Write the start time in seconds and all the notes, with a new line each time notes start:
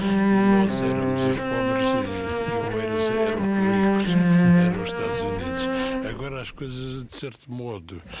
0.00 G3
0.68 C3
1.37 C4
2.04 A#3
2.71 A3
3.37 G3
4.06 F3
4.75 A#3
5.40 C4